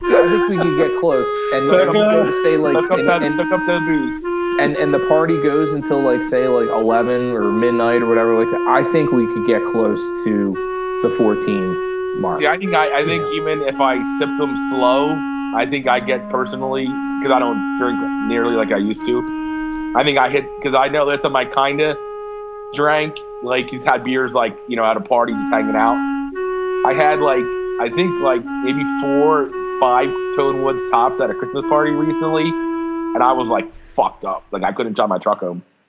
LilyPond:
\new Staff \with { instrumentName = "clarinet" } { \time 4/4 \tempo 4 = 57 f'8 fis'8 gis'4 fis'8 f'16 ais'16 dis'4 | f'8 fis'8 gis'8 dis'8 gis'8 fis'8 f'4~ | f'2 fis'2 | gis'4 cis'2 gis4 |
cis'2 dis'4 gis'4~ | gis'1 | cis'4 fis'4. f'8 cis'4 | fis'2 e'2 | }